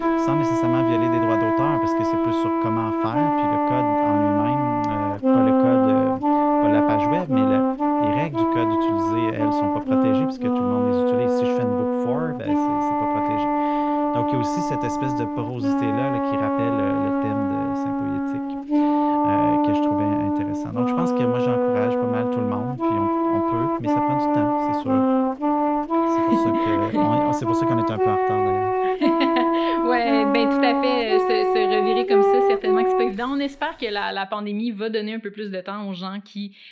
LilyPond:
\new Staff \with { instrumentName = "saxophone" } { \time 4/4 \tempo 4 = 58 e'2. d'4~ | d'4 c'4 d'4 c'8 d'8 | e'4 d'8 c'8 b2 | d'2. cis'4~ |
cis'2 d'2 | b2 e'4 d'4 | c'8 d'8 e'4 d'8 e'8 fis'4 | e'4 cis'4 fis'4 g'8 fis'8 | }